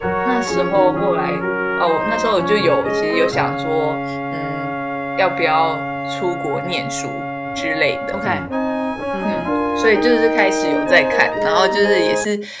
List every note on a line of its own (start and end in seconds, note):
0.00 0.50 F#3
0.00 0.48 F#4
0.00 0.46 A#4
0.00 0.93 C#5
0.46 0.71 F3
0.46 1.88 C#4
0.46 0.70 G#4
0.71 0.94 D#3
0.71 0.92 F#4
0.92 1.40 F3
0.92 1.39 G#4
0.92 1.40 G#4
1.40 2.35 F#3
1.40 1.85 F#4
1.40 1.87 A#4
1.85 2.35 D#4
1.85 9.40 G#4
1.85 2.34 C5
2.35 2.59 F3
2.35 3.08 C#4
2.35 2.83 C#5
2.59 2.83 C#3
2.83 3.31 G#3
2.83 3.31 D#5
3.10 3.33 C4
3.31 7.56 C#3
3.31 8.50 C#4
3.31 8.51 F5
7.56 8.48 C#4
8.48 8.95 C4
8.48 8.98 D#4
8.48 9.93 G#5
8.99 9.44 C#4
8.99 9.21 C#4
9.21 9.44 D#4
9.44 9.91 D4
9.44 9.92 F4
9.44 10.85 A#4
9.92 10.62 D#4
9.92 12.25 D#4
9.92 10.86 G5
10.62 10.86 D4
10.85 11.09 C4
10.85 11.32 C5
10.85 11.32 G#5
11.09 11.33 A#3
11.32 11.57 G#3
11.32 11.80 D#5
11.32 11.79 A#5
11.57 11.79 G3
11.79 12.25 G#3
11.79 12.25 C5
11.79 12.25 G#5